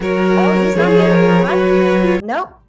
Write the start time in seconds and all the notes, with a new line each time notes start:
0.00 F#3 F#4 A#4 C#5
0.74 F3 G#4
1.10 A#4
1.44 F#3 F#4 B4
2.02 F4